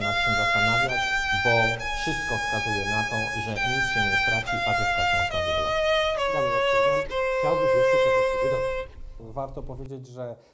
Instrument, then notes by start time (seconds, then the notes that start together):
violin
0.00 F5
0.88 G5
1.79 G#5
3.55 G5
4.46 F5
5.30 D#5
6.17 C#5
7.09 C5